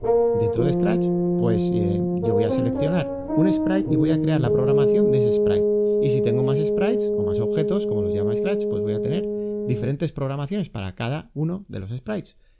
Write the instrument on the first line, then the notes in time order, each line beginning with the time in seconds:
tuba
0.03 A#3
0.57 F3
2.22 A#3
2.48 C4
2.74 C#4
3.28 D#4
3.86 D#3
4.43 G#3